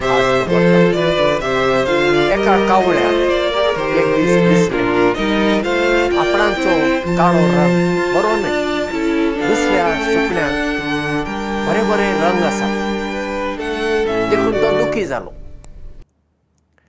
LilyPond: <<
  \new Staff \with { instrumentName = "violin" } { \time 4/4 \tempo 4 = 128 e''4 c''4 d''4 e''4 | f''4 dis''2 d''4 | c''2 ais'4 dis''4 | f''4 g''2 a''4~ |
a''1 | f''4 g''4 fis''2 | g''1~ | g''4 fis''4 e''4 d''4 | }
  \new Staff \with { instrumentName = "violin" } { \time 4/4 c''4 a'4 b'4 c''4~ | c''8 d''8 ais'4 c''4. ais'8~ | ais'4 a'4 f'4 ais'4 | c''4 d''4 c''2~ |
c''2 d''4 a'4~ | a'1 | ais'1 | b'4 a'4. g'8 fis'4 | }
  \new Staff \with { instrumentName = "viola" } { \time 4/4 g'4 f'2 g'4 | f'4 g'4 f'4. g'16 gis'16 | g'4 f'8 dis'8 d'4 dis'4 | f'2 e'4 f'4~ |
f'2. e'4 | d'4 cis'4 d'2~ | d'1~ | d'2 cis'4 a4 | }
  \new Staff \with { instrumentName = "cello" } { \time 4/4 c4 f4 e8 d8 c4 | d4 g4 a4 ais4 | dis4 f4 ais,4 g4 | a4 ais4 c'4 f4~ |
f4 f'4 d'4 cis'4 | b4 a4 d'4 d4 | g1~ | g4 a4 a,4 d4 | }
>>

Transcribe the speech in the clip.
आज दवरतां. एका कावळ्याक एक दीस दिसलें आपणाचो काळो रंग बरो न्हय दुसऱ्या सुकण्यांक बरे बरे रंग आसात. देखून तो दुखी जालो.